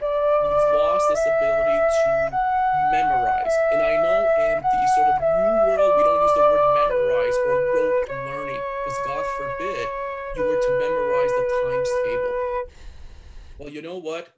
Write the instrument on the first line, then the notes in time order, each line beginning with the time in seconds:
flute
0.00 D5
1.14 E5
2.30 F#5
3.45 E5
4.61 F#5
5.19 E5
5.76 D5
6.89 B4
8.08 C#5
10.36 B4